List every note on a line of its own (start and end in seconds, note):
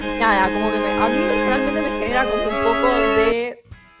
0.00 2.51 G#3
0.00 2.08 D#4
0.00 2.49 C5
0.00 2.09 G#5
2.11 2.91 G#4
2.11 2.49 D#5
2.49 3.32 C#4
2.49 3.32 C#5
2.49 3.32 E5
2.91 3.32 A4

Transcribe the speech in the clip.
nada, como que a mí personalmente me genera como un poco de